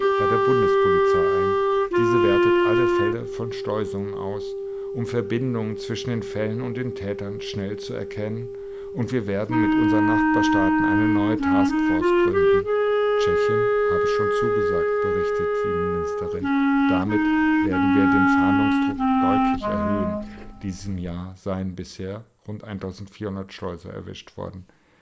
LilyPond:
\new Staff \with { instrumentName = "clarinet" } { \time 4/4 \tempo 4 = 95 g'2. f'4~ | f'4 g'2.~ | g'1~ | g'2. dis'4~ |
dis'2 cis'8 dis'8 f'8 g'8 | gis'1~ | gis'2 cis'4 dis'4 | cis'2 c'4 gis4 | }